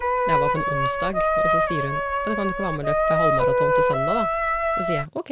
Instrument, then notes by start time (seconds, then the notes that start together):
flute
0.00 B4
0.55 C#5
1.12 D#5
1.66 C#5
2.82 D#5
3.38 B4
3.93 E5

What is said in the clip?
Det var på en onsdag, og så sier hun ja, da kan du ikke være med og løpe halvmaraton til søndag, da. Så sier jeg ok.